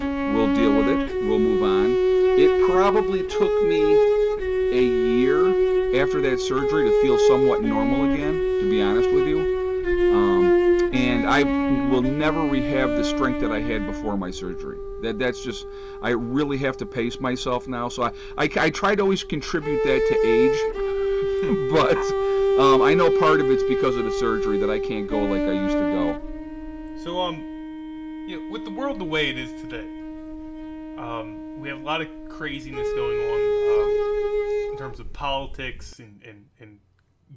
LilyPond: \new Staff \with { instrumentName = "viola" } { \time 4/4 \tempo 4 = 55 cis'4 fis'2 gis'4 | fis'2 gis'4 cis'8 fis'8~ | fis'4 f'4 cis'4 d'4~ | d'4 g'2.~ |
g'2 a'4 g'4~ | g'2. d'4 | dis'1~ | dis'2 gis'2 | }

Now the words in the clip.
We'll deal with it. We'll move on. It probably took me a year after that surgery to feel somewhat normal again. To be honest with you. Um, and I will never rehab the strength that I had before my surgery. That that's just I really have to pace myself now. So I I, I try to always contribute that to age, but um, I know part of it's because of the surgery that I can't go like I used to go. So um, you know, with the world the way it is today, um, we have a lot of craziness going on um, in terms of politics and and, and